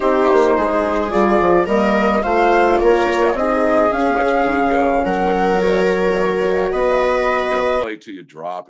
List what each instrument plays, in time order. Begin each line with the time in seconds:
0.00 bassoon C4, horn D#4, viola G4, flute C5
0.32 bassoon A#3
0.56 bassoon G#3, viola G#4
1.10 bassoon G3, horn F4, flute D5
1.40 bassoon F3
1.66 bassoon G3, horn A#3, viola A#4, flute D#5
2.22 bassoon A3, horn F4, viola C5, flute F5
2.80 bassoon A#3, viola A#4, flute C#5
3.33 bassoon C4, horn D#4, viola G#4, flute D#5
3.91 horn C#4, bassoon C#4, flute F5
4.45 bassoon C#3
5.04 bassoon F#3, viola A#4, flute F#5
5.59 horn F#4, flute C#5
6.71 bassoon B3, viola B4, flute D#5